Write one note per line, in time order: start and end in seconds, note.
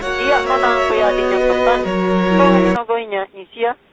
0.00 0.93 A#3
0.00 2.30 F#4
0.00 1.38 C#5
0.00 0.46 F#5
0.46 0.92 E5
0.93 1.84 B3
0.93 1.85 D#5
1.40 1.83 B4
1.83 2.76 F#3
1.83 2.75 A#4
1.83 2.76 C#5
2.30 2.76 E4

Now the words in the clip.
dia nonang koy adinya tontani tonga inogoinya insia